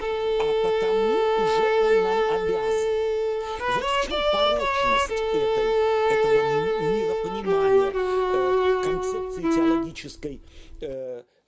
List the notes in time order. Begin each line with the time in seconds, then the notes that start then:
0.00 A4
3.59 B4
3.81 C#5
4.10 D5
4.58 C#5
5.08 A4
7.45 G4
7.93 F#4
9.41 E4